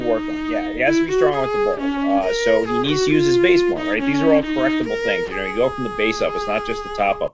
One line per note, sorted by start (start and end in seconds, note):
0.00 0.86 D#4
0.86 1.08 E4
1.08 1.30 F#4
1.33 1.77 G#4
1.77 2.21 C#4
2.23 2.65 A#4
2.65 2.87 G#4
2.89 3.09 F#4
3.09 3.76 F4
3.76 3.97 D#4
3.97 4.41 C#4
4.42 4.85 D#4
4.85 5.29 A#4
5.31 7.28 G#4